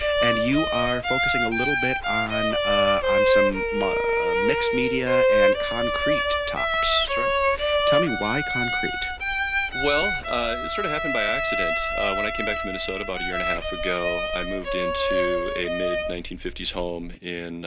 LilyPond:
\new Staff \with { instrumentName = "violin" } { \time 4/4 \tempo 4 = 119 d''4 dis''4 f''4 g''4 | f''8 dis''8 d''4 c''4 ais'4~ | ais'2 c''4 d''4~ | d''4 e''4 cis''4 d''4 |
fis''2~ fis''16 g''4 fis''8.~ | fis''16 e''2.~ e''8.~ | e''2 fis''8 e''8 dis''4~ | dis''4 cis''2 dis''4 | }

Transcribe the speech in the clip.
And you are focusing a little bit on uh, on some uh, mixed media and concrete tops. That's right. Tell me why concrete? Well, uh, it sort of happened by accident. Uh, when I came back to Minnesota about a year and a half ago, I moved into a mid 1950s home in